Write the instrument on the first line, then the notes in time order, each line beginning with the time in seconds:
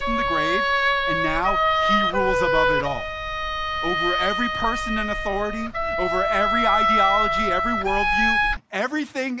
oboe
0.00 C#5
1.43 D#5
2.13 B4
2.83 D#5
5.73 E5
7.85 G#5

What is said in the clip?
from the grave, and now he rules above it all. Over every person and authority, over every ideology, every worldview, everything